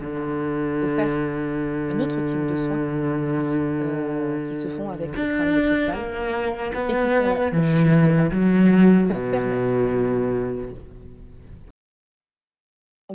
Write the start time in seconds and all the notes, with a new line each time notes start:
0.00 D3
5.16 D4
5.93 A#3
6.74 B3
7.51 E3
8.31 F#3
9.13 B2